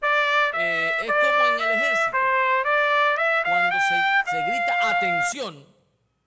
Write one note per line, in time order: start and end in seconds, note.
0.01 0.52 D5
0.52 1.05 E5
1.07 1.59 D5
1.59 2.12 E5
2.12 2.64 C5
2.64 3.17 D5
3.17 3.43 E5
3.44 3.70 F5
3.70 4.23 G5
4.26 5.32 F5